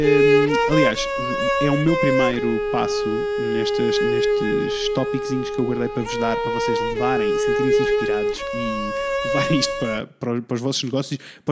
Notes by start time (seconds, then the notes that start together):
0.02 G#4
0.48 A#4
0.69 C5
0.93 C#5
1.86 C5
2.34 G#4
6.04 A#4
6.95 G#4
8.37 C#5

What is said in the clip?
hum, aliás, é o meu primeiro passo nestes, nestes tópicos que eu guardei para vos dar, para vocês levarem e sentirem-se inspirados e levarem isto para, para, para os vossos negócios, para